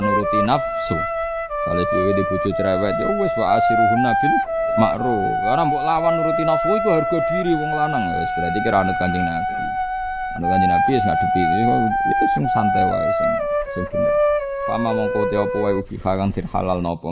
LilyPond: \new Staff \with { instrumentName = "flute" } { \time 4/4 \tempo 4 = 121 c''8 d''8 e''2 d''4~ | d''4 e''2 f''4 | g''4 e''4 fis''2 | e''2. fis''4~ |
fis''1~ | fis''4 g''4 fis''2 | g''4 fis''4 e''4 d''8 cis''8 | d''4 cis''4 b'2 | }